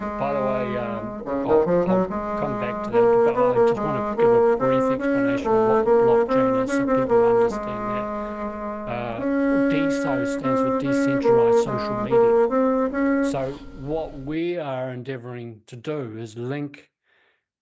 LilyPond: \new Staff \with { instrumentName = "bassoon" } { \time 4/4 \tempo 4 = 144 gis2. cis8 dis8 | f8 fis8 gis2 ais4 | b8 ais8 gis4 ais4 c'4 | cis'4 a4 ais4 c'4 |
cis'8 c'8 ais4 gis2~ | gis2 cis'2~ | cis'4 c'4 cis'4 ais4 | gis4 ais4 c'4 cis'4 | }